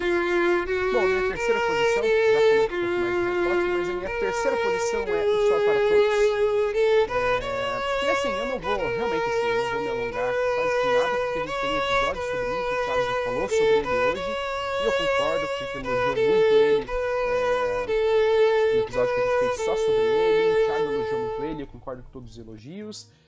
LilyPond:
\new Staff \with { instrumentName = "violin" } { \time 4/4 \tempo 4 = 89 f'4 fis'4 ais'4 a'4 | f'2 ais'4. gis'8~ | gis'2 a'8 b'8 cis''4~ | cis''8. b'16 ais'2 b'4~ |
b'4 cis''4 b'2 | a'8 b'8 cis''2~ cis''8 b'8 | a'4 b'4. a'4. | b'4 a'2. | }